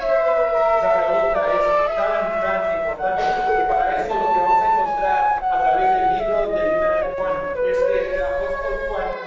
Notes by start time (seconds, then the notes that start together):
0.00 E5
1.35 D5
1.87 E5
2.97 F#5
4.08 A5
4.85 G#5
5.40 F#5
6.19 E5
6.48 D#5
7.01 C#5
7.54 B4